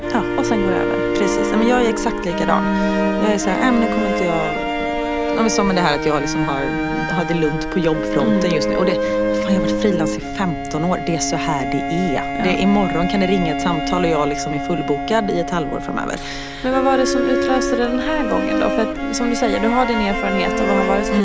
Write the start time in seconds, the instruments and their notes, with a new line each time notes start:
0.00 cello A#2, viola D4, violin F4 A#4
1.13 cello G#3
2.25 cello G3, viola D#4, violin A#4 D#5
3.37 cello G#3, violin C5 F5
4.53 cello A#3, viola D4, violin A#4
5.65 cello D#3, viola D#4, violin G5
7.93 cello G#3, violin G#4 C5
9.05 cello G#2
10.19 cello C#3, viola C#4, violin F5
16.71 cello C#4, viola F4, violin C#5
17.81 cello C4, viola D#4, violin D#5
18.95 cello C#4, viola C#4, violin F5
19.53 violin A#4
20.07 cello A3, viola C4, violin C5